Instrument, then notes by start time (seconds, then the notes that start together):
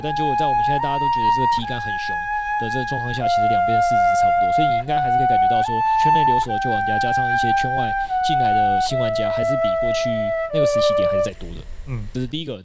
flute
0.00 G#5
0.79 A#5
1.61 G#5
3.20 F5
4.85 F#5
5.63 A5
6.47 G5
8.07 F#5
8.89 E5
10.49 D5